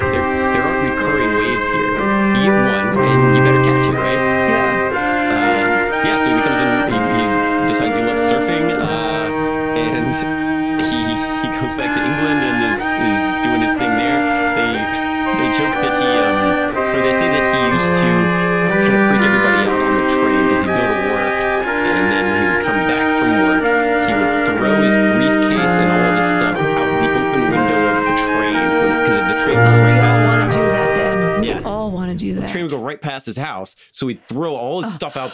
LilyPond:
<<
  \new Staff \with { instrumentName = "trumpet" } { \time 4/4 \tempo 4 = 61 c''2 d''4 c''4 | dis''4 f''4 g''4 f''4~ | f''4 g''2. | gis''4 g''4 f''4 g''4~ |
g''4 dis''4 d''2 | c''4 gis''2 g''4 | f''4 dis''4 f''4 g''4 | f''8 g''16 gis''16 g''4 f''4 dis''4 | }
  \new Staff \with { instrumentName = "trumpet" } { \time 4/4 g'4 c''4. b'8 g'4 | c''4. ais'4. c''4 | ais'1~ | ais'2.~ ais'8 c''8 |
d''4 c''2 b'4 | g'4 dis''4 ais'2~ | ais'2 gis'4 g'4 | c''4 ais'4. gis'8 g'4 | }
  \new Staff \with { instrumentName = "cello" } { \time 4/4 dis'2 g'4 dis'4 | g'4 f'4 dis'8 d'8 dis'4 | d'4 dis'2. | f'4 dis'4 ais4 dis'4 |
d'4 g'4 gis'4 g'8 f'8 | dis'4 g'4 f'4 dis'4 | d'4 dis'4 d'4 dis'4~ | dis'2 d'4 ais4 | }
  \new Staff \with { instrumentName = "double bass" } { \time 4/4 c'4 gis4 g4 c4 | c'4 d'4 dis'4 gis4 | ais4 dis2 dis'4 | d'4 dis'4 d'4 dis'4 |
b4 c'4 f4 g4 | c'2 d'4 dis'4 | ais8 gis8 g4 f4 dis4 | gis4 ais4 ais,4 dis4 | }
>>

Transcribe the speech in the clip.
There there aren't recurring waves here. You get one, and you better catch it, right? Yeah. Uh, yeah. So he becomes an he, he decides he loves surfing, uh, and he he goes back to England and is is doing his thing there. They they joke that he um or they say that he used to kind of freak everybody out on the train because he'd go to work and then when he would come back from work he would throw his briefcase and all of his stuff out the open window of the train when because the train would go Oh, right past his house. we all want to do that, Ben. We Yeah. all want to do that. The train would go right past his house, so he'd throw all his stuff out